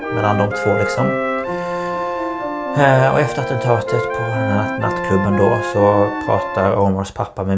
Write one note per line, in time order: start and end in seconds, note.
0.00 0.23 D#4
0.00 0.51 G4
0.00 0.25 A#4
0.00 0.48 G5
0.23 0.47 C4
0.23 0.48 D#5
0.48 0.72 G#3
0.48 0.99 G#4
0.48 2.39 C5
0.48 0.96 F5
0.72 0.96 A#3
0.96 1.44 C4
0.96 1.46 G4
0.96 1.44 E5
1.44 1.93 F3
1.44 3.38 F4
1.44 2.88 A5
1.93 2.16 F4
2.16 2.40 E4
2.39 2.64 D4
2.39 3.35 D5
2.64 2.88 C4
2.88 3.86 A#3
2.88 3.84 G5
3.36 3.86 E4
3.36 6.24 C5
3.86 4.33 A3
3.86 4.31 F4
3.86 4.09 F5
4.09 4.80 G5
4.31 4.81 C4
4.31 4.79 E4
4.80 5.28 F3
4.80 5.76 F4
4.80 5.28 A5
5.28 5.76 F4
5.28 5.73 G#5
5.73 6.24 D#4
5.73 6.25 F#4
5.73 6.69 A5
6.24 6.72 C#4
6.24 6.72 F4
6.24 6.72 C#5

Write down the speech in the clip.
mellan de två liksom. Eh, Och efter attentatet på den här natt- nattklubben då så pratar Omars pappa med